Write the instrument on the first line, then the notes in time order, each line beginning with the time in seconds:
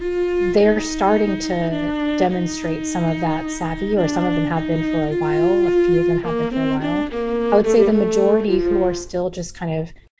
viola
0.00 F4
0.59 D#4
1.71 D4
2.30 D#4
3.97 D4
4.55 D#4
5.10 F4
6.23 A#3
6.51 C4
6.82 D4
7.11 A#3
7.65 A3
7.76 G3
7.92 A3
8.47 F3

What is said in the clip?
they're starting to demonstrate some of that savvy, or some of them have been for a while. A few of them have been for a while. I would say the majority who are still just kind of